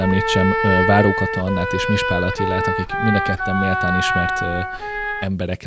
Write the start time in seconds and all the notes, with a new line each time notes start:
0.00 A4
1.45 B4
2.37 A4
2.89 G4
3.38 F#4
4.79 G#4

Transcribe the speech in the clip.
említsem Várókata Annát és Mispál Attilát, akik mind a ketten méltán ismert emberek,